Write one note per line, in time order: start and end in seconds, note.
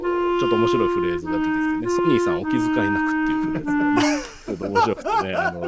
0.00 1.20 F4
1.21 1.81 D#4
1.82 2.40 F4
2.40 3.60 D#4
3.61 4.21 D4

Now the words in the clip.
ちょっと面白いフレーズが出てきてね、ソニーさんお気遣いなくっていうフレーズがね、ちょっと面白くてね、あの、